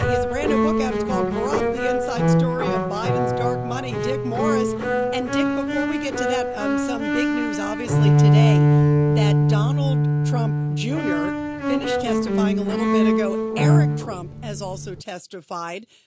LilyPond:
\new Staff \with { instrumentName = "double bass" } { \time 4/4 \tempo 4 = 137 b4 a4 gis8 fis8 gis8 ais8 | b4 e4 fis4 b,4~ | b,4 gis4 a4 b4 | cis'4 d'4 b4 cis'4 |
d'2 d2~ | d1~ | d4 d'4. cis'8 b8 a8 | g4 a2 d4 | }